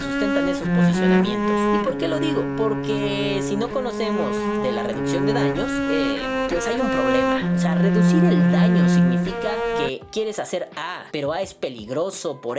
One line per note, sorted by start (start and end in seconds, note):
0.00 0.60 C#4
0.64 0.94 F3
0.94 1.24 F#3
1.24 1.86 G#3
1.88 3.69 C#3
3.69 4.93 G#3
4.94 5.56 C#3
5.56 6.17 C#4
6.19 6.50 C4
6.53 6.78 A#3
6.78 7.40 C4
7.41 9.26 F3
9.28 9.89 A#3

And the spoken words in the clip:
sustentan esos posicionamientos. ¿Y por qué lo digo? Porque si no conocemos de la reducción de daños, eh, pues hay un problema. O sea, reducir el daño significa que quieres hacer A, pero A es peligroso por